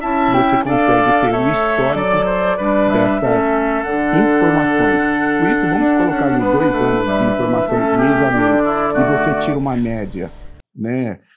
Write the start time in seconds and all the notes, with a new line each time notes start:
0.00 C#4 E4 E5 A5
0.32 G5
0.64 D4 A4 D5 F5
1.30 A3 C#5 E5
1.93 F#3 D5
2.25 C5
2.57 G3 D4 B4
2.89 E5
3.21 A3 C#4 A4
3.83 D3 D4 F#5
5.79 D4
6.09 C#4
6.38 B3 B4
6.72 A3
7.06 G3 E5
7.37 E3
7.66 A3 C#4 A4
7.97 G4
8.31 D3 D4 D5
8.65 E4
8.92 A3 F#4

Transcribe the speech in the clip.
você consegue ter o histórico dessas informações. Com isso, vamos colocar ali dois anos de informações mês a mês e você tira uma média né,